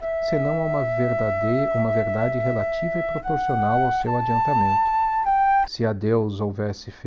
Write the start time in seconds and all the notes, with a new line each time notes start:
0.00 E5
3.22 F#5
4.06 A5
5.24 G5